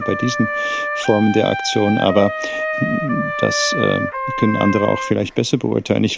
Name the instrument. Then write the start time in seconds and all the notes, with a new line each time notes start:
trumpet
0.00 D5
1.03 G5
2.08 D#5
3.08 D5
4.12 C5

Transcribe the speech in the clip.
bei diesen Formen der Aktion, aber das äh, können andere auch vielleicht besser beurteilen. Ich